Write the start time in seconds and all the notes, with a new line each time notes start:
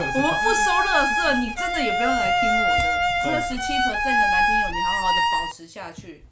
0.00 G#5
1.56 F5
3.56 F#5
3.93 G#5
4.72 A#5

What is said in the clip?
我们不收乐色，你真的也不要来听我的。这十七 percent 的男听友，你好好的保持下去。